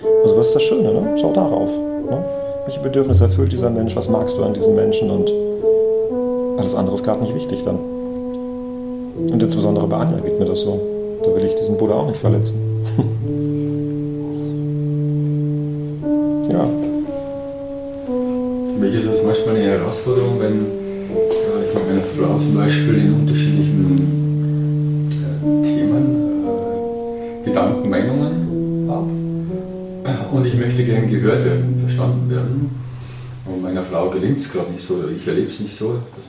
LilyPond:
\new Staff \with { instrumentName = "tuba" } { \time 4/4 \tempo 4 = 59 a4 d'4 cis'4 fis,8 fis8 | b8 a8 gis8 a8 b2~ | b4 e4 gis4 a4 | a,4 d2~ d8. d'16~ |
d'8. cis'4 b4 a4 g16~ | g8. a4 d2~ d16~ | d4 d'4 ais4 b4 | e4 fis4 b,2 | }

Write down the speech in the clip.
Also was ist das Schöne? Ne? Schau darauf. Ne? Welche Bedürfnisse erfüllt dieser Mensch? Was magst du an diesem Menschen? Und alles andere ist gerade nicht wichtig dann. Und insbesondere bei Anja geht mir das so. Da will ich diesen Bruder auch nicht verletzen. ja. Für mich ist es manchmal eine Herausforderung, wenn äh, ich mit meiner Frau zum Beispiel in unterschiedlichen äh, Themen äh, Gedanken, Meinungen habe. Und ich möchte gern gehört werden, verstanden werden. Und meiner Frau gelingt es gerade nicht so, oder ich erlebe es nicht so, dass